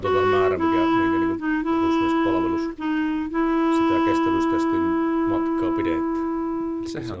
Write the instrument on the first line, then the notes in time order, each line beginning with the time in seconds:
clarinet
0.02 F#4
0.56 E4
1.39 D#4
1.63 E4
2.78 D#4
3.30 E4